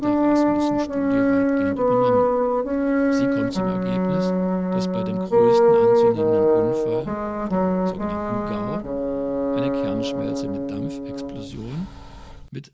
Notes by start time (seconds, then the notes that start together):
0.00 D4
0.87 C#4
1.75 B3
2.64 C#4
3.54 F#3
5.29 A#3
6.14 D#3
7.05 G#3
7.49 F#3
7.98 G#3
8.82 C#3